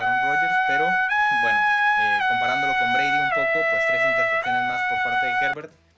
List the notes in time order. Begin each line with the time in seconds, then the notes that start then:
0.00 F#5
1.09 G#5
2.20 F#5
3.31 E5
4.43 F#5